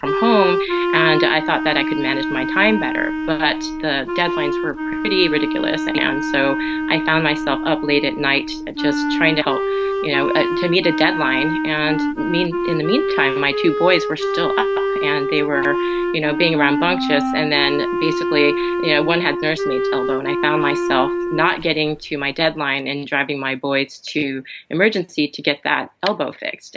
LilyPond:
\new Staff \with { instrumentName = "clarinet" } { \time 4/4 \tempo 4 = 89 g'4 f'4 dis'2~ | dis'2 f'4 dis'4~ | dis'1~ | dis'4 d'4 g'4 f'4 |
dis'4. d'8 dis'8 f'8 g'4 | gis'4 g'2 f'4 | dis'8 d'8 c'4 f'2~ | f'4 g'4 f'2 | }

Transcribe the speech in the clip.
from home, and I thought that I could manage my time better. But the deadlines were pretty ridiculous, and so I found myself up late at night just trying to help you know, uh, to meet a deadline. And mean, in the meantime, my two boys were still up and they were, you know, being And then basically, you know, one had nursemaid's elbow, and I found myself not getting to my deadline and driving my boys to emergency to get that elbow fixed.